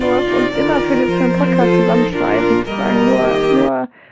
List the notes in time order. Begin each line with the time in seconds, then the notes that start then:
0.00 A#2 D4 F4 D5
0.26 C3 D#4
0.50 D3 F4 A#4
0.79 D#3
1.07 F3 C5
1.34 C4
1.58 F4 A4
1.88 D#4
2.11 A#2 D4 F4 A#4
2.65 G3 A#3 A#4 D#5
3.16 D#3 G4